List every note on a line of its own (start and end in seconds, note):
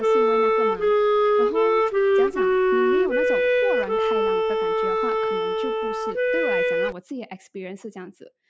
0.00 0.77 A4
0.78 1.52 G#4
1.52 1.90 A4
1.91 2.29 G4
2.33 3.08 F#4
3.08 3.85 B4
3.87 6.14 A4
6.14 6.91 B4